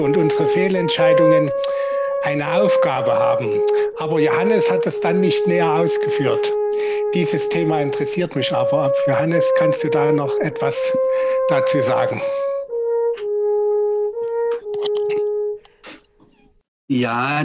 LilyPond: \new Staff \with { instrumentName = "horn" } { \time 4/4 \tempo 4 = 123 gis'4. ais'8 c''4 cis''4~ | cis''4 c''4 cis''4 gis'4 | ais'2 gis'2~ | gis'1~ |
gis'4 cis''2 c''4 | ais'4 gis'8 ais'8 c''2~ | c''4 cis''4 ais'4 gis'4~ | gis'4 ais'4 gis'2 | }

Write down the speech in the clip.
und unsere Fehlentscheidungen eine Aufgabe haben. Aber Johannes hat es dann nicht näher ausgeführt. Dieses Thema interessiert mich aber. Johannes, kannst du da noch etwas dazu sagen? Ja,